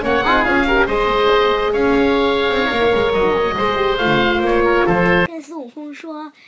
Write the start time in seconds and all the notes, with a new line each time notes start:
0.00 A#3 C#4 C#5 F#5
0.23 C4 D#4 G#4
0.44 C#4 F4 F5
0.67 G4 A#4
0.86 G#3 G#4 C5 D#5
1.72 C#4 C#5 F5
2.48 C4
2.70 A#3 A#4
2.94 G#3
3.13 F#3 D#5
3.56 G#3 G#4 C5
3.75 G4
3.97 A3 F4 F5
4.40 A#3 C#5
4.64 A#4
4.85 F3 A4 C5